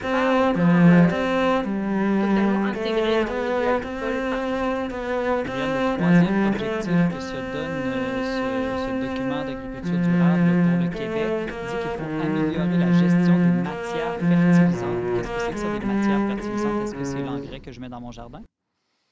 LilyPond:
\new Staff \with { instrumentName = "cello" } { \time 4/4 \tempo 4 = 110 c'4 f4 c'4 g4~ | g4 a4 b4 c'4~ | c'4 b4 c'4 f8 g8 | a8 f8 c'2.~ |
c'2 f2 | a4 ais4 dis4 f4~ | f4 ais4 f4 ais,4 | ais8 gis8 g4 gis4 cis4 | }